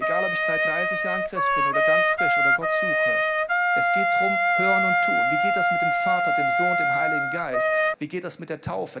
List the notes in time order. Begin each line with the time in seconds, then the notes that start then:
0.01 D#5
1.34 C#5
1.73 D#5
2.17 F5
2.61 D#5
3.48 F5
7.52 D#5